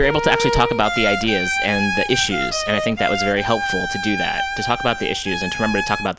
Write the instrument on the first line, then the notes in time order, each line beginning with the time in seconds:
violin
0.02 A#4
0.83 F5
1.27 G5
1.67 G#5
2.09 G5
2.30 F5
2.51 D#5
2.96 F5
3.36 G5
5.24 G#5